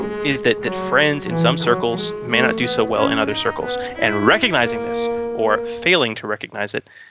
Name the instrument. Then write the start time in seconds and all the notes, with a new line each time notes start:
double bass
0.00 G#3
0.64 F#3
1.29 E3
1.65 F#3
1.97 G#3
2.30 A3
2.61 B3
2.96 C#4
3.28 D#4
3.61 B3
3.94 E4
4.60 A#3